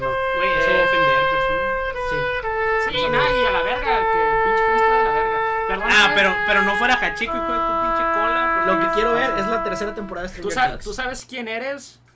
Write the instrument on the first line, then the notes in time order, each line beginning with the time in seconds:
oboe
0.00 C5
1.94 B4
2.42 A4
2.93 B4
3.85 A4
5.78 G#4
7.26 E4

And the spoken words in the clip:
no. Güey, eso Eh, ofender personas. Sí. Sí, nada, y a la verga, que pinche Friends está de la verga. Perdón. Ah, pero, pero no fuera Hachiko, hijo de tu pinche cola. porque Lo que quiero ver es la tercera temporada de Stranger Things. tú sabes quién eres,